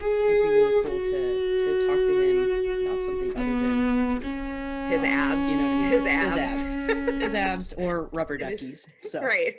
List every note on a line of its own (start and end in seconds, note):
0.00 0.85 G#4
0.87 3.36 F#4
3.36 4.20 B3
4.23 7.61 C#4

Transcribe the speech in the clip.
it'd be really cool to to talk to him about something other than his abs. you know what i mean His abs. his abs his abs or rubber duckies so right.